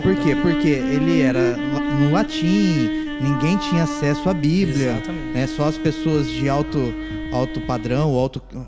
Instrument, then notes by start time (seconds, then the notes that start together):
viola
0.00 D4
0.78 C4
1.34 F4
1.53 D4
2.28 D#4
3.06 D4
4.59 D#4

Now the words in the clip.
Por quê? Porque ele era no latim, ninguém tinha acesso à Bíblia. Exatamente. Né? Só as pessoas de alto, alto padrão, alto,